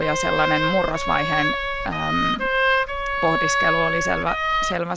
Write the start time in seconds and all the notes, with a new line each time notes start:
0.00 C5
0.93 C#5
1.91 D#5
2.39 C5
2.87 C#5
4.26 D#5